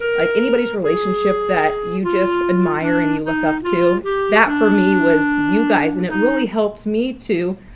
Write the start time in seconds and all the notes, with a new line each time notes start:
0.00 A#4
0.82 G#4
2.02 F4
2.79 D4
3.23 D#4
3.61 F4
4.02 G4
4.45 D4
6.06 D#4